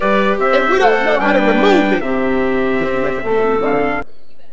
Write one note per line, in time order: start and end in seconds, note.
0.00 0.38 G3
0.00 0.78 G4
0.00 0.39 B4
0.00 0.37 D5
0.38 0.79 C4
0.38 1.20 C5
0.38 0.80 E5
0.80 1.19 A3
0.80 1.20 A4
0.80 1.20 F#5
1.19 1.99 G3
1.19 2.01 D4
1.19 2.01 B4
1.19 2.00 G5
2.01 2.81 C3
2.01 4.02 C4
2.01 3.23 G4
2.01 3.62 E5
2.82 3.22 C4
3.23 3.61 A3
3.23 4.02 A4
3.61 4.02 D3
3.61 4.02 F5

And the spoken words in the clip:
And we don't know how to remove it because we left everything we learned